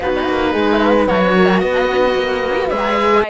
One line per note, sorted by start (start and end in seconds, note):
0.01 0.27 B3
0.01 1.08 D#4
0.01 0.51 F#4
0.01 1.07 B4
0.27 0.54 A#3
0.51 1.08 G#3
0.51 0.78 G#4
0.82 1.36 B4
1.07 1.62 F#3
1.07 2.70 F#4
1.07 1.60 C#5
1.36 1.61 A#4
1.60 2.14 B3
1.60 3.23 B4
1.60 2.68 D#5
2.14 2.68 A#3
2.69 3.24 G#3
2.69 3.24 G#4
2.69 3.23 E5